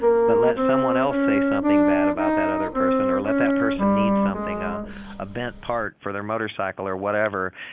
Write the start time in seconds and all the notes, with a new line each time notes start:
0.00 A#3
0.55 C4
1.07 C#4
1.61 D4
2.17 D#4
2.73 C4
3.22 C#4
3.78 G3
4.32 G#3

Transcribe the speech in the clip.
but let someone else say something bad about that other person, or let that person need something, a a bent part for their motorcycle or whatever,